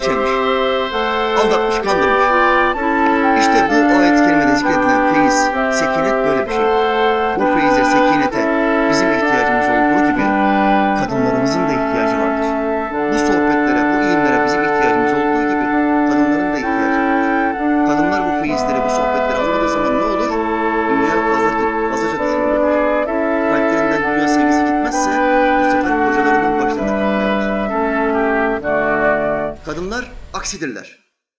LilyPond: <<
  \new Staff \with { instrumentName = "flute" } { \time 4/4 \tempo 4 = 65 e''4 fis''4 g''4 a''8 g''8 | f''4 g''4 e''4 fis''4 | g''4 e''4 fis''4 g''4 | e''2 fis''2~ |
fis''2 g''4 fis''4 | e''4 d''4 cis''2 | d''4 e''4 fis''4 g''4 | fis''4 e''2 d''4 | }
  \new Staff \with { instrumentName = "oboe" } { \time 4/4 c''2 d''4 a'4~ | a'4 g'2 c''4 | b'4 a'2 b'4 | a'1~ |
a'1 | b'2 a'2~ | a'8 gis'8 a'2 b'4 | fis'4 b'4 a'8 g'8 fis'4 | }
  \new Staff \with { instrumentName = "clarinet" } { \time 4/4 g'4 a'4 g'8 f'8 e'4 | d'2 c'8 g'8 a'4 | d'4 e'4 d'2 | cis'2 d'2~ |
d'2 e'4 d'4 | b4 e'2. | d'4 e'4 d'2~ | d'2 cis'4 a4 | }
  \new Staff \with { instrumentName = "bassoon" } { \time 4/4 c'4 a4 b4 cis'4 | d'4 b4 c'4 a4 | b4 cis'4 d'4 g4 | a2 d2~ |
d4 d'4 cis'4 d'4 | gis2 a2 | b4 cis'4 d'4 b4 | a4 g4 a4 d4 | }
>>